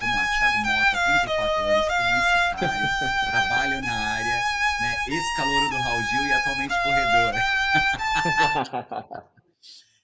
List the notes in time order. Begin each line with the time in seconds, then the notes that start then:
0.00 G#5
0.64 G5
0.94 F5
1.26 D#5
1.89 F5
2.57 G5
3.82 G#5
5.10 A#5
5.71 G#5
6.69 F5
7.32 G5
7.98 A5